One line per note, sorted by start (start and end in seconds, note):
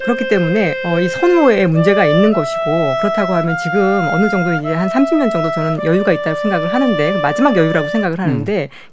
0.00 1.70 C5
1.74 2.31 D5
2.31 3.46 E5
3.46 4.61 F5
4.62 5.76 E5
5.76 8.07 D5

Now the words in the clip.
그렇기 때문에 어, 이 선호의 문제가 있는 것이 것이고 그렇다고 하면 지금 어느 정도 이제 한 30년 정도 저는 여유가 있다고 생각을 하는데 그 마지막 여유라고 생각을 하는데 음.